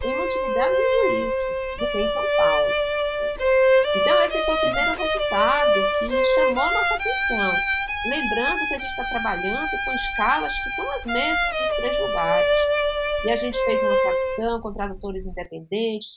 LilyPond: \new Staff \with { instrumentName = "violin" } { \time 4/4 \tempo 4 = 133 c''1 | d''2.~ d''8 c''8~ | c''8 d''4 dis''4 f''8 dis''8 d''8~ | d''4. c''4 f''4 g''8~ |
g''4. gis''2 g''8~ | g''1~ | g''8 f''4 dis''8 d''2~ | d''2 c''2 | }